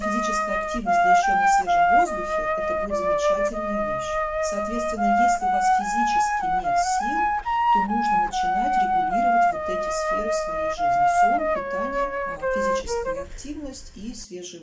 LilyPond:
\new Staff \with { instrumentName = "flute" } { \time 4/4 \tempo 4 = 145 dis''2 f''4 g''4 | f''4 dis''2 d''4~ | d''8 dis''2.~ dis''8 | f''4 fis''4 gis''4. fis''8 |
f''8 fis''8 gis''4 ais''4 gis''4 | fis''2 f''4 dis''4~ | dis''2 f''4. dis''8 | cis''2 c''4 ais'8 c''16 cis''16 | }